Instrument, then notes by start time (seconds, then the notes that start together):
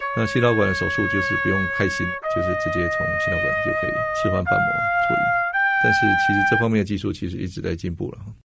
trumpet
0.00 C#5
2.22 D#5
4.45 F5
5.53 G5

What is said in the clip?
那心导管的手术就是不用开心了，就是直接从心导管就可以置换瓣膜处理。但是其实这方面的技术其实一直在进步了。